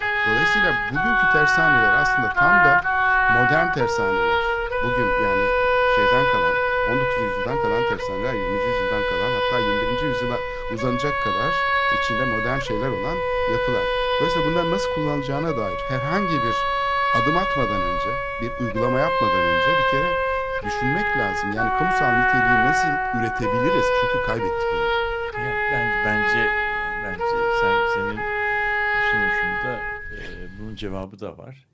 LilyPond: \new Staff \with { instrumentName = "oboe" } { \time 4/4 \tempo 4 = 64 gis'4 fis'4. f'8 fis'4 | ais'4 b'2. | ais'8 b'2. cis''8~ | cis''4. b'2~ b'8~ |
b'8 cis''2.~ cis''8 | c''2 gis'4 fis'4~ | fis'4 b'4 ais'4 gis'4~ | gis'4 ais'4 gis'2 | }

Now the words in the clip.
Dolayısıyla bugünkü tersaneler aslında tam da modern tersaneler. Bugün yani şeyden kalan 19. yüzyıldan kalan tersaneler 20. yüzyıldan kalan hatta 21. yüzyıla uzanacak kadar içinde modern şeyler olan yapılar. Dolayısıyla bunlar nasıl kullanılacağına dair herhangi bir adım atmadan önce bir uygulama yapmadan önce bir kere düşünmek lazım. Yani kamusal niteliği nasıl üretebiliriz? Çünkü kaybettik onu. Yani bence bence bence sen senin sunuşunda e, bunun cevabı da var.